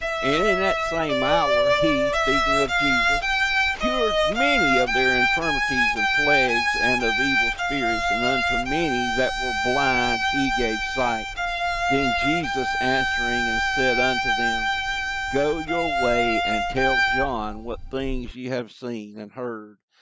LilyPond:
\new Staff \with { instrumentName = "violin" } { \time 4/4 \tempo 4 = 111 e''2 d''2 | e''4 f''4 g''4 dis''4 | f''4 g''4 gis''4 g''4 | gis''4 g''4 f''2 |
g''1~ | g''4 f''2 g''4~ | g''1~ | g''4 f''2 g''4 | }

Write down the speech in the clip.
And in that same hour, he, speaking of Jesus, cured many of their infirmities and plagues and of evil spirits, and unto many that were blind he gave sight. Then Jesus answering and said unto them, Go your way and tell John what things ye have seen and heard